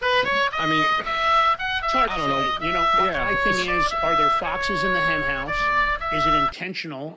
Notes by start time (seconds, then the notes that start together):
0.01 B4
0.24 C#5
0.51 D#5
1.05 E5
1.58 F#5
1.81 E5
2.09 D#5
2.60 E5
3.13 C#5
3.66 D5
3.90 E5
4.43 C#5
5.46 D5
6.00 E5